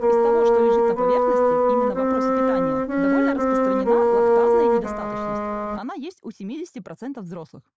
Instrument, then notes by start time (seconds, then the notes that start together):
bassoon
0.00 A#3
0.95 B3
1.94 C4
2.87 C#4
3.36 C4
3.84 A#3
4.83 G#3